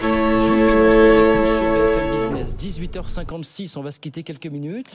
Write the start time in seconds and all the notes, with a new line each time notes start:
0.00 A3 E4 A4 C#5